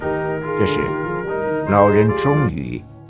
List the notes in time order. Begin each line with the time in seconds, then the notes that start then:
0.00 D#3 D#4 G4 A#4
0.42 F4 G#4
0.62 D3
0.84 D#3 G4
1.04 F3 G#4
1.22 G3 D#4 A#4
1.46 D#3
1.66 G#3 G#4 C5
2.08 G3 F4 D5
2.31 F3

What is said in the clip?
这时，老人终于